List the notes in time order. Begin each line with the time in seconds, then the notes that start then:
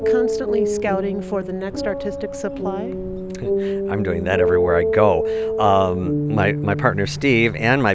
0.00 A3
0.42 G#3
0.86 F#3
1.73 C#4
2.59 F#3
3.43 G3
4.31 A3
6.02 D3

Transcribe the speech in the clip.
constantly scouting for the next artistic supply? I'm doing that everywhere I go. Um, my, my partner Steve and my